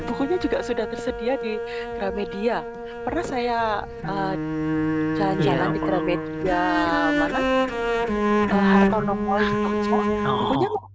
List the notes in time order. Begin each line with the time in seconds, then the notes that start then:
0.00 A#3
4.03 D#3
6.48 D#4
6.89 D4
7.30 C4
7.68 A#3
8.07 G#3
8.51 G3
8.90 G#3